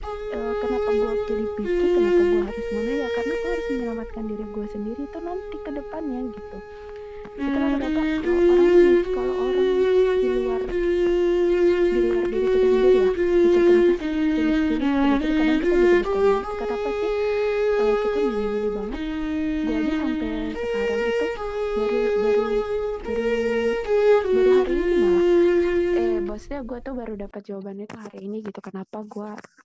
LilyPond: \new Staff \with { instrumentName = "viola" } { \time 4/4 \tempo 4 = 73 gis'2 f'4 ais'4~ | ais'4 gis'2.~ | gis'4 cis'8 dis'8 f'4 fis'4~ | fis'4 f'2 fis'4 |
f'4 dis'4 cis'8 dis'8 f'8 g'8 | gis'2. dis'4~ | dis'4 ais'4 gis'2 | ais'4 gis'8 fis'8 f'2 | }